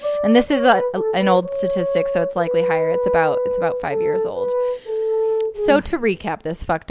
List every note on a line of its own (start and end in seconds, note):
0.00 0.47 D5
0.48 0.70 C#5
0.70 0.93 B4
0.94 1.17 A4
1.17 1.41 B4
1.41 2.35 C#5
2.35 3.88 B4
3.88 4.33 A4
4.33 4.80 B4
4.85 5.54 A4
5.54 5.78 G#4